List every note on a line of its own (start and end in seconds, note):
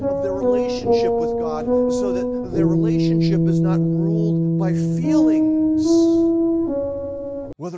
0.00 0.40 C#4
0.40 0.82 B3
0.85 1.65 A#3
1.65 2.48 B3
2.54 5.03 E3
5.03 5.84 D#4
5.84 6.67 E4
6.67 7.50 C#4